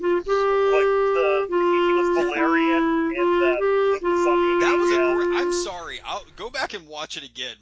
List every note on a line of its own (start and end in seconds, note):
0.00 0.21 F4
0.26 1.48 G4
1.48 2.32 F4
2.34 3.14 E4
3.14 3.56 F4
3.57 3.98 G4
4.01 5.68 F4